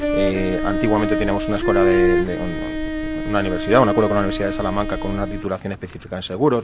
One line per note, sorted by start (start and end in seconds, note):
0.00 0.32 D4
0.34 1.61 D#4
1.61 2.25 F4
2.27 5.45 D#4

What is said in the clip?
Eh, antiguamente teníamos una escuela de, una universidad, un acuerdo con la Universidad de Salamanca con una titulación específica en seguros.